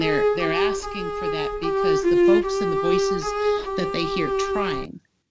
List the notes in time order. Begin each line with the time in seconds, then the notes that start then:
0.00 G#4
0.39 G4
0.82 G#4
1.62 G4
2.03 F4
2.42 G4
3.21 G#4
3.64 G4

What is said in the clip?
they're they're asking for that because the folks and the voices that they hear trying